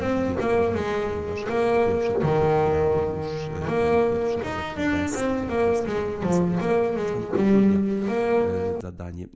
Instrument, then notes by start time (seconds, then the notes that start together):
double bass
0.00 C4
0.40 A#3
0.74 G#3
1.49 A#3
2.22 D#3
3.67 A#3
4.43 D#4
4.76 D4
5.14 C4
5.49 A#3
5.86 G#3
6.22 F3
6.60 A#3
6.96 G#3
7.36 G3
8.08 A#3